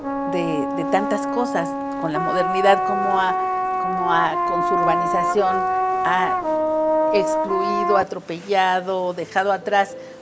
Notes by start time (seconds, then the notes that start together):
0.00 C#4
2.14 F#4
4.29 F4
5.36 F#4
6.42 D#4
7.48 F4